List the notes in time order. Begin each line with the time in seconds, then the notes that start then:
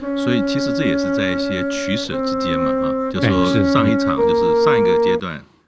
0.00 C#4
2.10 C4
3.14 C#4
4.16 A#3